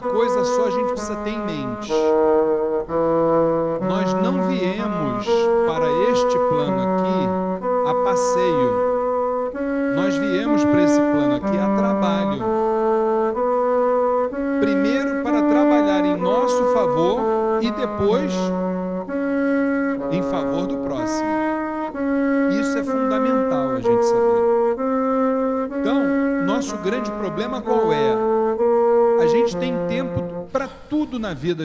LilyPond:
\new Staff \with { instrumentName = "bassoon" } { \time 4/4 \tempo 4 = 63 b4 gis4 dis4 e4 | fis4 gis8 ais8 b4 fis4 | b2 cis'4 d'4 | g4 a4 b4 cis'4 |
d'4 b4 a8 gis8 fis4 | cis'4 cis4 dis'4 cis'4 | c'4 ais4 c'4 cis'4 | gis4 a4 ais4 f4 | }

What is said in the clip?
coisa só a gente precisa ter em mente. Nós não viemos para este plano aqui a passeio. Nós viemos para esse plano aqui a trabalho. Primeiro para trabalhar em nosso favor e depois em favor do próximo. Isso é fundamental a gente saber. Então, nosso grande problema qual é? A gente tem tempo para tudo na vida,